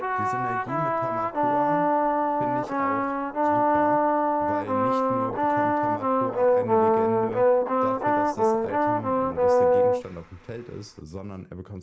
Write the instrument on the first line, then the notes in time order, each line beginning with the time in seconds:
trombone
0.00 F#4
0.67 E4
1.33 D4
2.68 C#4
3.33 D4
4.65 C4
5.36 D4
5.99 C4
6.34 B3
6.65 A3
7.32 B3
7.67 C4
8.02 D4
8.35 A3
8.69 D4
9.02 C4
9.34 B3